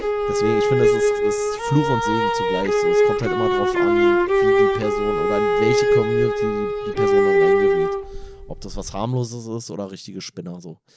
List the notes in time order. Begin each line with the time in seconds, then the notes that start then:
0.00 G#4
1.58 A#4
2.66 G#4
3.24 F#4
3.74 F4
4.28 G4
4.82 G#4
6.94 G4